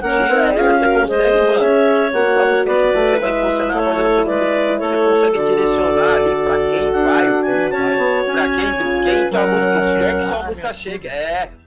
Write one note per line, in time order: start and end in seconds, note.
0.00 0.28 A#3
0.00 0.29 C#4
0.00 0.51 A#4
0.00 0.53 F#5
0.28 0.55 C4
0.28 0.55 D#4
0.51 1.08 C#4
0.51 0.80 F4
0.51 0.78 G#4
0.51 1.08 F5
0.80 1.04 F#4
0.80 1.06 A#4
1.04 1.60 G#3
1.04 2.10 G#4
1.04 1.61 C5
1.04 1.58 D#5
1.58 2.13 C#4
1.58 2.66 C#5
1.58 2.11 E5
2.13 2.66 A#3
2.13 3.20 F#4
2.13 2.65 F#5
2.65 2.93 B3
2.65 3.72 B4
2.65 3.19 D5
2.93 3.20 A3
3.20 3.72 G#3
3.20 5.33 E4
3.20 3.74 E5
3.72 4.25 A3
3.72 4.27 A4
3.72 4.25 C#5
4.25 4.81 G#3
4.25 4.79 B4
4.25 4.78 D5
4.78 5.34 A3
4.78 7.44 A4
4.78 5.31 C#5
5.33 6.92 D3
5.33 8.78 F#4
5.33 6.92 D5
6.92 7.71 D4
6.92 7.42 F#5
7.42 7.72 B4
7.42 7.68 G#5
7.69 7.97 C#4
7.69 9.05 C#5
7.69 8.22 A5
7.97 8.23 B3
8.26 8.75 C#4
8.26 9.33 G#5
8.75 9.28 C#3
8.75 9.32 F4
9.05 9.32 B4
9.30 10.36 F#3
9.30 10.38 C#4
9.30 10.38 A#4
9.30 10.40 F#5